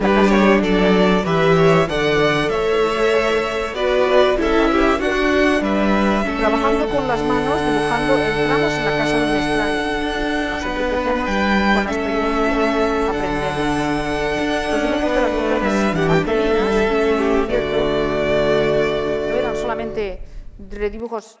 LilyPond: <<
  \new Staff \with { instrumentName = "violin" } { \time 4/4 \tempo 4 = 96 b'8 cis''8 d''4 e''4 fis''4 | e''2 d''4 e''4 | fis''4 e''2 fis''4~ | fis''1~ |
fis''2 g''4 e''4~ | e''4 fis''2.~ | fis''4 e''8 fis''16 g''16 e''2 | d''1 | }
  \new Staff \with { instrumentName = "violin" } { \time 4/4 g'4 a'4 b'8 cis''8 d''4 | cis''2 b'4 a'8 g'8 | fis'4 b'4 a'2~ | a'1~ |
a'4 b'2 a'4~ | a'1 | b'4. g'8 a'4. g'8 | fis'1 | }
  \new Staff \with { instrumentName = "viola" } { \time 4/4 d'2 g'4 a'4~ | a'2 fis'4 e'4 | d'2 cis'4 d'4~ | d'1~ |
d'2. cis'4~ | cis'4 d'2.~ | d'2. cis'4 | a1 | }
  \new Staff \with { instrumentName = "cello" } { \time 4/4 g4 fis4 e4 d4 | a2 b4 cis'4 | d'4 g4 a4 d4~ | d1 |
d'4 b4 g4 a4~ | a4 d2 d'8 cis'8 | b8 a8 g8 e8 a8 g8 a4 | d1 | }
>>